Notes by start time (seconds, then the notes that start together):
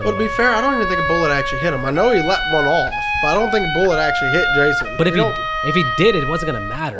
0.00 C#5
1.94 F#5
2.91 G#5
3.38 F#5
3.90 F5
4.83 D#5